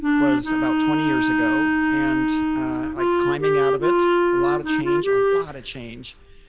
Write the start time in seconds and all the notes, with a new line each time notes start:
0.00 D4
0.42 D#4
2.95 F4
3.39 G4
3.79 F4
4.61 D#4
4.83 F4
5.02 G4